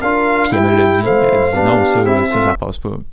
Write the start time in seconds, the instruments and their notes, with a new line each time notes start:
0.00 tuba D4, trombone F4, horn A#4, trumpet F5
0.50 trombone E4, tuba E4, horn G4, trumpet G5
1.03 tuba A3, horn C5, trumpet F5
1.54 tuba B3, trombone D4, horn G4
2.04 tuba C4, trombone E4, trumpet E5
2.30 trombone F4, horn A4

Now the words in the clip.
Puis elle me l'a dit, elle dit non, ça, ça, ça passe pas.